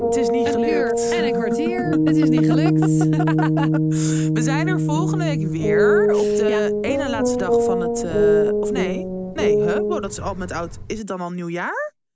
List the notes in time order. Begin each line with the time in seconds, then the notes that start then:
0.00 A#3
1.83 D#3
5.61 G#3
6.87 C#4
7.18 B3
7.45 A#3
8.12 G#3
8.74 F#3
9.38 G#3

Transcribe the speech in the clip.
Het is niet Een gelukt. uur en een kwartier. Het is niet gelukt. We zijn er volgende week weer op de Ja. ene laatste dag van het. eh, of nee? Nee, huh? Wow, dat is al met oud. Is het dan al nieuwjaar?